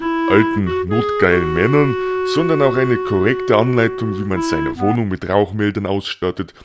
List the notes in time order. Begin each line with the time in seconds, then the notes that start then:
0.00 E4
0.63 F#4
0.87 G#4
1.28 F#4
4.32 E4
4.75 B3